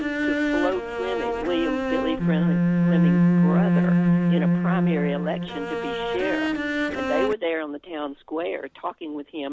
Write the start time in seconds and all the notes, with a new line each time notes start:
0.00 D4
0.72 A#3
1.45 C4
2.19 F3
5.48 A#3
6.19 D#4
6.55 D4
6.94 C4